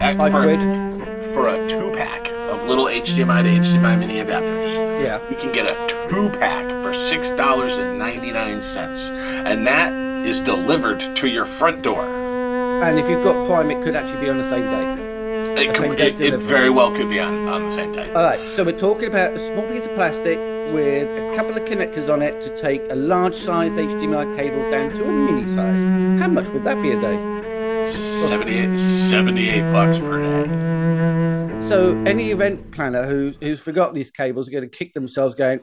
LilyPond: \new Staff \with { instrumentName = "cello" } { \time 4/4 \tempo 4 = 59 g4 a4 ais4 f4 | a4 ais4 b2 | c'2.~ c'8. b16~ | b4.~ b16 c'4 a4 gis16~ |
gis4.~ gis16 a2~ a16~ | a2. gis4 | a8 gis8 fis4 gis4 a8 gis8 | fis4 e8 d8 e4 a,4 | }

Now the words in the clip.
five for, quid. for a two pack of little HDMI to HDMI mini adapters. Yeah. You can get a two pack for six dollars and ninety nine cents, and that is delivered to your front door. And if you've got Prime, it could actually be on the same day. It, could, it, it very well could be on on the same day. All right. So we're talking about a small piece of plastic with a couple of connectors on it to take a large size HDMI cable down to a mini size. How much would that be a day? 78, 78 bucks per day. So any event planner who, who's forgotten these cables are going to kick themselves going,